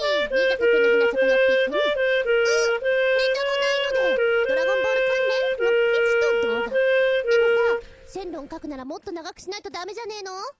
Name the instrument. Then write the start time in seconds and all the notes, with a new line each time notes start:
clarinet
0.00 D5
0.30 C5
0.58 A#4
1.14 C5
1.70 D5
1.96 C5
2.24 A#4
2.81 C5
3.36 C#5
3.91 C5
4.17 A#4
4.45 C5
5.57 A#4
6.70 C5
7.24 A#4